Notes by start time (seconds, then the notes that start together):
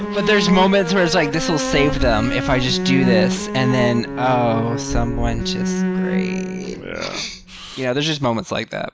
0.00 G#3
0.66 A#3
1.32 C4
1.96 C#4
2.68 F#3
3.36 G#3
4.02 C#3
5.37 F#3